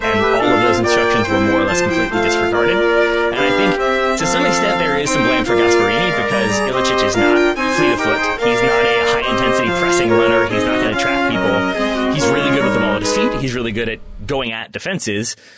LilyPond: <<
  \new Staff \with { instrumentName = "violin" } { \time 4/4 \tempo 4 = 143 e''4 f''4 g''2 | a''8 g''8 f''4 d''2 | f''4 e''4 f''2 | g''4 f''2 ais''4 |
dis''4 f''8 g''8 gis''4 g''4 | f''2 dis''4 f''4 | cis''4 dis''4 f''4 dis''4~ | dis''4 cis''2 b'4 | }
  \new Staff \with { instrumentName = "trumpet" } { \time 4/4 c''8 b'8 a'4 d''4 c''4~ | c''2 ais'2 | g'2 a'2 | c''4 d''2. |
c''4 ais'4 c''4 ais'8 c''8 | d''2 c''2 | ais'4 gis'8 fis'8 f'4 ais'4 | gis'8 fis'8 f'4 ais'4 gis'4 | }
  \new Staff \with { instrumentName = "viola" } { \time 4/4 a'8 g'8 f'2 e'4 | f'8 e'8 f'2. | d'4 c'2. | dis'4 f'4 ais'4. gis'8 |
g'4 f'4 dis'8 f'8 g'8 gis'8 | ais'2 g'4 f'4~ | f'4 dis'4 cis'2 | c'4 cis'4 dis'2 | }
  \new Staff \with { instrumentName = "bassoon" } { \time 4/4 a4 d'8 c'8 ais4 c'4 | f4 a4 ais2 | b4 c'4 f2 | c'4 ais4. gis8 g4 |
c'4 d'4 c'8 d'8 dis'4 | ais2 c'4 f4 | ais4 c'4 cis'4 fis4 | gis4 ais8 gis8 g4 gis4 | }
>>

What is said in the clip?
and all of those instructions were more or less completely disregarded. And I think to some extent there is some blame for Gasperini because Ilicic is not fleet of foot. He's not a high intensity pressing runner. He's not going to track people. He's really good with the ball at his feet. He's really good at going at defenses.